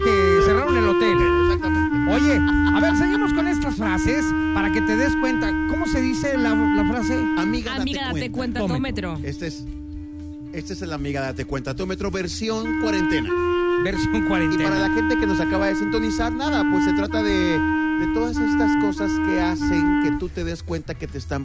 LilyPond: \new Staff \with { instrumentName = "clarinet" } { \time 4/4 \tempo 4 = 95 g'4 f'4. dis'8 d'4~ | d'2 dis'2~ | dis'2 d'4 dis'4 | d'1~ |
d'1 | dis'4 f'4 dis'2~ | dis'2 d'4 dis'4~ | dis'4 d'4 dis'4 d'4 | }